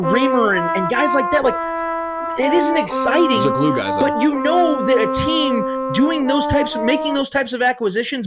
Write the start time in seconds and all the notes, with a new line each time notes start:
0.02 C4
0.51 E4
0.94 F4
1.44 E4
2.40 D4
2.89 C4
3.83 D4
4.33 C4
6.24 D4
6.71 D#4